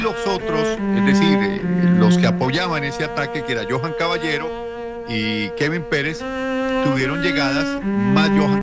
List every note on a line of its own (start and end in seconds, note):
0.00 0.39 A#3
0.40 0.77 A3
0.77 1.57 G3
1.61 2.40 F3
2.40 6.19 A#3
6.19 6.99 C4
7.01 7.81 C#4
7.81 8.61 G3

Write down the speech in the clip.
los otros, es decir, eh, los que apoyaban ese ataque, que era Johan Caballero y Kevin Pérez, tuvieron llegadas, más Johan